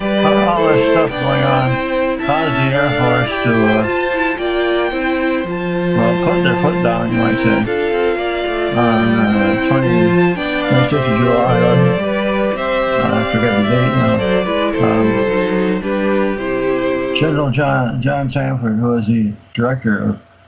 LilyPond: <<
  \new Staff \with { instrumentName = "violin" } { \time 4/4 \tempo 4 = 110 d''4 c''4 g''2 | a''4 f''4 g''4 a''4 | g''2 a''2~ | a''4 g''4 f''2 |
g''2 a''4 g''8 f''8 | e''4 d''2 e''4 | f''4 e''4 d''4 c''4~ | c''4 b'4 c''2 | }
  \new Staff \with { instrumentName = "violin" } { \time 4/4 b'4 a'4 d''4 c''4 | e''4 d''4. c''4. | d''4 c''2.~ | c''4. ais'8 a'4 d''4~ |
d''4 c''2 d''4 | c''2 b'4 c''4 | d''4. c''4 b'8 a'4~ | a'4 g'2. | }
  \new Staff \with { instrumentName = "viola" } { \time 4/4 g'4 e'4 d'4 e'4~ | e'4 a'4 g'4 f'8 e'8 | f'4 e'4 f'2~ | f'4 e'4 f'2~ |
f'4 e'4 f'4 d'4 | g'4 a'4 g'2~ | g'2 a'8 e'4. | dis'4 d'4 e'2 | }
  \new Staff \with { instrumentName = "cello" } { \time 4/4 g4 a4 b4 c'4 | cis'4 d'4 e'4 f'4 | ais4 c'4 f2~ | f4 c'4 d'8 c'8 ais8 a8 |
ais8 g8 c'4 f4 b4 | c'4 f4 g4 c'4~ | c'8 b8 c'4 fis8 gis8 a8 g8 | fis4 g4 c2 | }
>>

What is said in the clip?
all this stuff going on caused the Air Force to uh, well put their foot down, you might say, on uh, 20, 26th of July, was it? I forget the date now. Um, General John John Samford, who was the director of